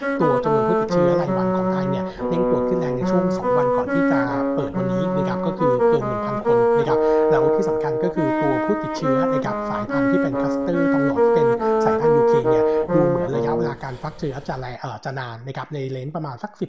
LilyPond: \new Staff \with { instrumentName = "bassoon" } { \time 4/4 \tempo 4 = 140 cis'8 b8 a4 f4 fis4~ | fis4 b,2 fis4 | b4 cis'4 cis4 fis4~ | fis4 b8 ais8 gis4 ais4 |
dis2. dis'4~ | dis'4 c'4 gis4 cis'4 | cis4 cis'4 ais4 a4 | ais4 dis4 f4 ais,4 | }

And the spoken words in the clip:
ตัวจำนวนผู้ติดเชื้อรายวันของไทยเนี่ยเร่งตัวขึ้นแรงในช่วง 2 วันก่อนที่จะ เปิดวันนี้นะครับก็คือเกิน 1,000 คนนะครับ แล้วที่สำคัญก็คือตัวผู้ติดเชื้อนะครับสายพันธุ์ที่เป็นคลัสเตอร์ทองหล่อที่เป็น สายพันธุ์ UK เนี่ย ดูเหมือนระยะเวลาการฟักเชื้อจะแลเออจะนานนะครับใน range ประมาณสัก